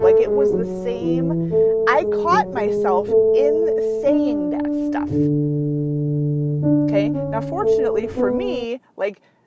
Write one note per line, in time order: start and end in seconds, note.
0.00 0.25 A3
0.25 0.50 G#3
0.51 1.01 F#3
1.01 1.50 E3
1.50 2.01 A3
2.01 2.26 G#3
2.30 2.55 F#3
2.55 3.06 G#3
3.07 4.05 A3
4.05 5.07 D4
5.09 6.62 D3
6.62 7.13 D4
7.13 7.61 C#4
7.61 8.12 A3
8.16 8.65 B3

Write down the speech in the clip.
Like it was the same. I caught myself in saying that stuff Okay. Now, fortunately for me, like,